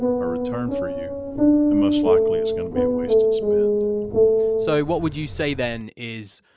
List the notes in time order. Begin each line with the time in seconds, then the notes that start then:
0.00 B3
0.68 C#4
1.37 D4
2.03 A3
2.75 B3
3.07 A3
3.41 G#3
4.13 A3